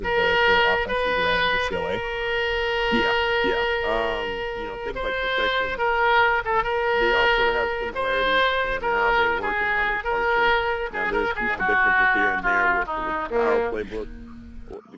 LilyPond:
\new Staff \with { instrumentName = "oboe" } { \time 4/4 \tempo 4 = 140 ais'2 b'2 | ais'1~ | ais'2.~ ais'8 c''8~ | c''4. ais'4. a'8 ais'8~ |
ais'2~ ais'8 c''4.~ | c''8 ais'4. gis'4. ais'8~ | ais'4. gis'8 ais'8 gis'8 fis'4~ | fis'4 f'4 dis'4 ais4 | }